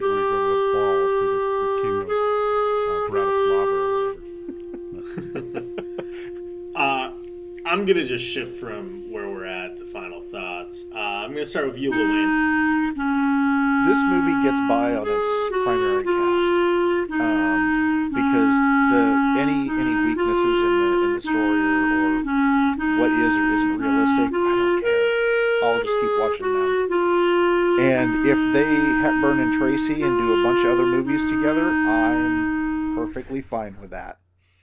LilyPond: \new Staff \with { instrumentName = "clarinet" } { \time 4/4 \tempo 4 = 58 g'2 gis'4 g'4 | f'1~ | f'2.~ f'8 dis'8~ | dis'8 cis'2 gis'8 fis'8 f'8~ |
f'8 dis'4 cis'4. dis'8 f'8~ | f'8 dis'4 cis'8 dis'4 cis'8 f'8 | ais'4 gis'8 fis'8 f'4 dis'4~ | dis'4 f'4 dis'2 | }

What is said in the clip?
when I go to the ball for the the king of uh, Bratislava or whatever. Uh, I'm gonna just shift from where we're at to final thoughts. Uh, I'm gonna start with you, Lewin. this movie gets by on its primary cast um, because the any any weaknesses in the in the story or, or what is or isn't realistic i don't care. I'll just keep watching them. And if they hepburn and tracy and do a bunch of other movies together i'm perfectly fine with that.